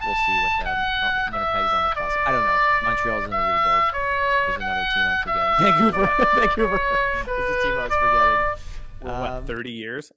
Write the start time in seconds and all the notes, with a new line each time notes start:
0.00 A5
0.64 F#5
1.32 E5
1.95 D5
3.30 E5
3.92 C#5
4.60 F#5
5.26 E5
5.92 D5
6.57 C#5
7.26 B4
7.89 D5